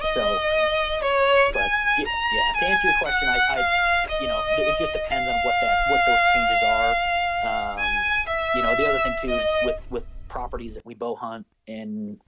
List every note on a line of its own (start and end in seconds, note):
0.00 1.01 D#5
1.01 1.52 C#5
1.53 2.04 G#5
2.05 2.54 A#5
2.54 3.04 G#5
3.05 3.55 F#5
3.55 4.06 F5
4.08 5.09 D#5
5.09 7.76 F5
7.76 8.26 G#5
8.26 9.27 E5
9.27 9.78 D#5